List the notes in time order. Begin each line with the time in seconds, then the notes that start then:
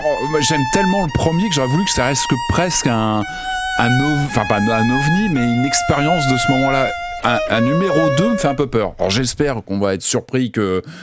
0.00 A5
1.08 A#5
3.20 F#5
4.29 G#5
5.34 F5
7.22 D#5
7.51 C#5